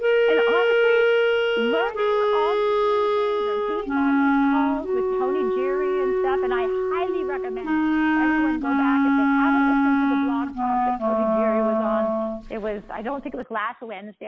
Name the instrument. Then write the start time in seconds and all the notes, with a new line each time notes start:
clarinet
0.00 A#4
1.94 G#4
3.85 C#4
4.81 F#4
7.64 D#4
8.59 C#4
10.54 B3
10.98 A3